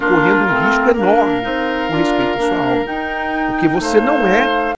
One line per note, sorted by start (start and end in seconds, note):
0.00 0.47 A#3
0.00 0.47 D4
0.00 0.93 F4
0.00 0.94 A#4
0.47 0.94 A3
0.47 0.96 C4
0.93 1.42 A#3
0.93 1.41 D4
0.93 3.79 A#4
0.93 2.86 F5
1.41 1.91 C4
1.41 1.89 D#4
1.90 2.37 D4
1.90 2.37 F4
2.37 2.84 A#3
2.37 2.84 D4
2.84 4.75 D#4
2.84 3.79 D#4
2.84 3.81 G5
3.79 4.74 A3
3.79 4.75 C5
3.79 4.75 F5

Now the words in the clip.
correndo um risco enorme com respeito à sua alma. Porque você não é